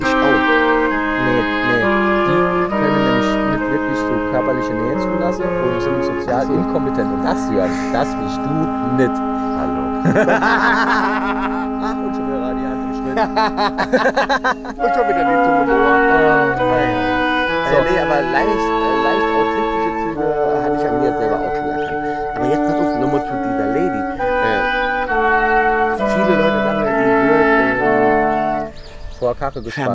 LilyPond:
<<
  \new Staff \with { instrumentName = "flute" } { \time 4/4 \tempo 4 = 67 c''2 d''4 dis''4 | c''2 cis''4 dis''4~ | dis''1~ | dis''1~ |
dis''8 f''4 fis''2 gis''8~ | gis''8 a''2 fis''4.~ | fis''2. g''4 | fis''4 e''2 fis''4 | }
  \new Staff \with { instrumentName = "oboe" } { \time 4/4 g'4 gis'2 ais'4 | gis'1~ | gis'1~ | gis'1~ |
gis'4. fis'4 b'4.~ | b'8 cis''2 a'4.~ | a'2. b'4 | fis'4 b'4 a'2 | }
  \new Staff \with { instrumentName = "clarinet" } { \time 4/4 dis'2 f'4 dis'4~ | dis'2 f'4 c'4~ | c'1~ | c'1~ |
c'8 cis'2 dis'4 e'8~ | e'2~ e'8 d'4.~ | d'1~ | d'2 cis'4 a4 | }
  \new Staff \with { instrumentName = "bassoon" } { \time 4/4 c'8 ais8 gis4 g8 f8 g4 | gis4. fis8 f8 cis8 gis4~ | gis1~ | gis1~ |
gis8 cis'8 b8 ais4 b4 e8~ | e8 a2 d4.~ | d4 d'4 cis'4 b4 | a4 g4 a4 d4 | }
>>